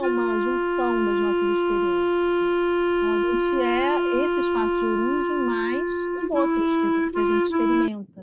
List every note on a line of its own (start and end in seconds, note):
0.00 6.32 F4
6.32 7.11 E4
7.13 7.49 F4
7.49 7.88 E4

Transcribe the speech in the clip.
uma junção das nossas experiências, né? Então a gente é esse espaço de origem mais os outros que, que a gente experimenta,